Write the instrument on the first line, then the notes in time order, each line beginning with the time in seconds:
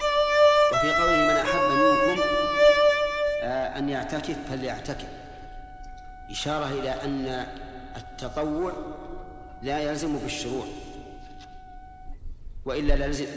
violin
0.00 D5
0.72 E5
1.45 C#5
2.16 D5
3.54 F#5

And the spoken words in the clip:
وفي قوله من أحب منكم آه، أن يعتكف فليعتكف. إشارة إلى أن التطوع لا يلزم بالشروع وإلا